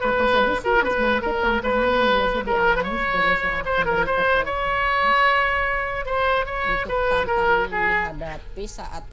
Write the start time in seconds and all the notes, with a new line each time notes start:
0.00 B4
0.64 A#4
0.84 B4
1.21 A#4
1.63 B4
2.46 A#4
2.76 B4
2.83 C#5
3.65 C5
3.85 A#4
4.06 C5
4.45 C#5
6.05 C5
6.45 C#5
6.88 B4
7.26 A#4
7.71 G#4